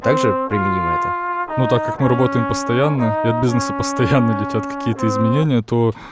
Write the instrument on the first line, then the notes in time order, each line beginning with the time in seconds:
trombone
0.02 C4
0.50 F4
1.48 D#4
1.98 C#4
2.98 D#4
3.47 C#4
4.96 C4